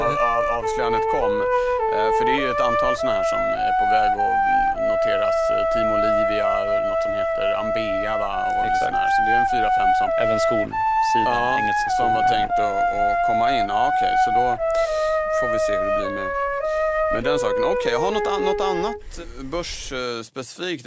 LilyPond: \new Staff \with { instrumentName = "flute" } { \time 4/4 \tempo 4 = 101 d''4 a'4 b'4 a'4 | d''4 e''4 fis''4 g''4 | e''1~ | e''2 fis''4 g''4 |
fis''4 e''4 a''4 gis''4 | fis''4 f''2 fis''4~ | fis''8 e''8 dis''2 cis''4 | dis''4 b'4 ais'8 gis'4. | }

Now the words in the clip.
av, av, avslöjandet kom. Eh, för det är ju ett antal sådana här som är på väg att noteras. Team Olivia, något som heter Ambea va? Och Exakt. Så det är en fyra, fem som... Även skolsidan, ja, engelska skolan. Som var tänkt att, att komma in. Ja, Okej, okay. så då får vi se hur det blir med med den saken. Okej, okay, jag har något, något annat börsspecifikt